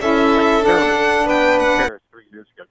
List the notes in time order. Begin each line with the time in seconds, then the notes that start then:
0.00 C#4 E4 A4 E5
0.60 D4 F#5
1.24 B3 B4 G5
1.59 F#5